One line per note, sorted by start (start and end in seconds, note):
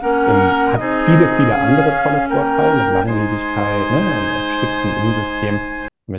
0.00 0.79 A#3
0.00 0.77 C#4
0.00 0.78 A#4
0.00 0.76 F#5
0.76 1.55 C4
0.76 1.53 D#4
0.76 2.29 G#4
0.76 1.51 D#5
1.51 2.29 C#4
1.51 3.06 C#4
1.51 2.27 F5
2.29 3.05 A#3
2.29 3.05 A#4
2.29 3.05 G5
3.05 5.88 G#3
3.05 5.88 D#4
3.05 5.88 C5
3.05 5.88 G#5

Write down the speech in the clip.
Ähm, hat viele, viele andere tolle Vorteile, Langlebigkeit, ne, und auch Schwitzen, Immunsystem. Aber